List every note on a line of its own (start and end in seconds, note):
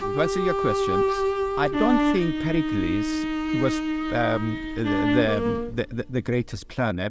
0.00 1.73 G4
1.73 2.17 D4
2.18 4.82 D#4
4.83 5.26 D4
5.26 5.70 A#3